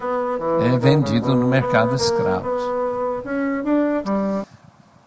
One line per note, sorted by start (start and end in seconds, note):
0.00 0.38 B3
0.38 0.79 E3
0.80 1.00 D#3
1.00 1.20 C#3
1.20 1.59 B2
1.59 1.98 B3
1.98 2.38 A#3
2.42 3.23 B3
3.24 3.64 C#4
3.64 4.04 D4
4.04 4.44 G3